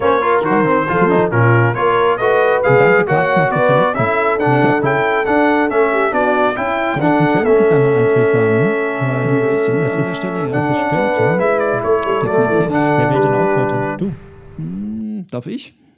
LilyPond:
<<
  \new Staff \with { instrumentName = "trumpet" } { \time 4/4 \tempo 4 = 137 cis''4 c''2 ais'4 | cis''4 dis''4 f''4 fis''4 | d''4 e''4 fis''4 g''4 | fis''4 e''4 d''4 g''4 |
fis''4 e''2.~ | e''1 | fis''2 e''8 d''8 cis''4 | d''4 fis''4 b'2 | }
  \new Staff \with { instrumentName = "horn" } { \time 4/4 c''8 ais'4. a'4 f'4 | ais'4 b'2 cis''4 | b'4 a'2.~ | a'4. g'8 fis'4 e'4 |
a'1~ | a'1~ | a'4 b'2 a'4~ | a'2 g'2 | }
  \new Staff \with { instrumentName = "trombone" } { \time 4/4 cis'8 f'8 fis'8 c'8 f'8 dis'8 cis'4 | f'4 fis'4 gis'4 fis'4~ | fis'4 e'4 d'4 e'4 | d'4 cis'4 d'4 e'4 |
d'4 cis'2.~ | cis'1 | d'2 e'2 | a4 d'2. | }
  \new Staff \with { instrumentName = "tuba" } { \time 4/4 ais4 dis4 f4 ais,4 | ais4 a4 gis4 ais4 | b4 cis'4 d'4 cis'4 | d'4 a4 b4 cis'4 |
d'4 a2.~ | a1 | d'8 cis'8 b8 a8 gis4 a8 g8 | fis8 e8 d4 g2 | }
>>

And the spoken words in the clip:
Spannend. Cool. Und danke, Carsten, auch fürs Vernetzen. Mega Ja. cool. Kommen wir zum Trail Rookies einmal eins, würde ich sagen, ne? Weil Wir sind es an ist, der Stelle, ja. Es ist spät, ja. Definitiv. Wer wählt denn aus heute? Du. Hm, darf ich?